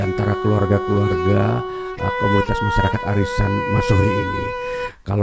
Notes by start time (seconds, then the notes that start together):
0.00 F#4
1.98 B4
2.46 A#4
2.94 B4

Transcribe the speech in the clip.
antara keluarga-keluarga uh, komunitas masyarakat arisan Masohi ini Kalau